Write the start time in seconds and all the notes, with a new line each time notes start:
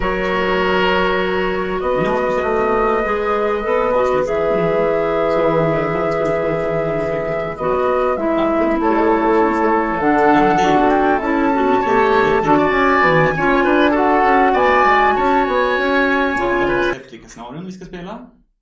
0.00 F#3 F#4 A#4 C#5
1.79 B3 B4 D#5
2.42 A3
3.03 G#3 G#4
3.62 B3 A4
3.94 F#4
4.23 E3 G#4 E5
7.56 B3 F#4 D#5
8.16 G#3 E4 E5
8.79 A3 A4 C#5
9.99 D3 D4 F#5
10.59 D4 F#4
10.89 G5
11.19 C#4 E4 A5
11.53 F#4
11.81 A3 G4 C#5
12.43 D4 F#4 A4
12.57 D5
12.69 C#4 G#5
13.00 B3
13.36 C#4 F4 C#5
13.64 D4 B4
13.91 F#4 A4 F#5
14.23 C#4
14.53 B3 D5 G#5
14.84 G#3
15.16 C#4 C#5 A5
15.44 B3 G#5
15.77 C#4
16.36 C#3 F4
16.67 B4